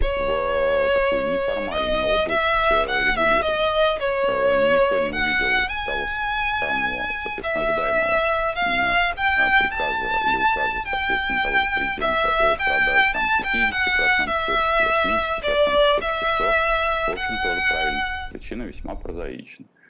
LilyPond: \new Staff \with { instrumentName = "violin" } { \time 4/4 \tempo 4 = 105 cis''2. dis''4 | e''4 fis''8 e''8 dis''4 cis''4~ | cis''4 fis''4 gis''2~ | gis''4 e''2 f''4 |
g''4 a''2 g''4~ | g''4 e''4 g''4 a''8 g''8 | fis''4 e''2 d''4 | e''2 fis''2 | }